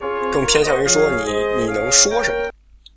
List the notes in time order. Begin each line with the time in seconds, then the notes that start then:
0.00 C#4 F4 G#4 C#5
0.20 C4
0.42 A#3 A#4
0.61 F#4 C5 D#5
0.84 F3 G#4 C#5 F5
1.06 F#3
1.26 G#3 C5 D#5
1.67 C#4 C#5 F5
2.09 A#3 A#4 G5